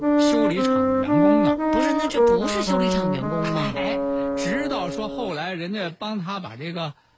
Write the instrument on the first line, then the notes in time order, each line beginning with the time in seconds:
bassoon
0.00 D4
0.55 C4
1.06 D4
1.57 D#4
2.15 A#3
2.38 G#3
2.65 F#3
3.20 G#3
3.71 C#3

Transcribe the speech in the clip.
修理厂的员工呢。不是，那这不是修理厂员工吗？哎，直到说后来人家帮他把这个